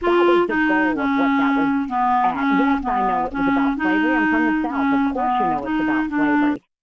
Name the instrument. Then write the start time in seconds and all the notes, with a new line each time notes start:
clarinet
0.01 F4
0.48 D#4
0.95 C#4
1.88 B3
2.34 C#4
2.82 B3
3.31 C#4
3.77 D#4
4.69 C#4
5.13 B3
5.62 D#4
6.09 D4